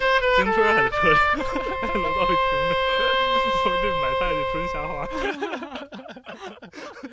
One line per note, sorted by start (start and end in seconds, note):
0.00 0.21 C5
0.21 0.44 B4
0.45 0.91 A4
0.91 1.37 D5
1.38 5.27 C5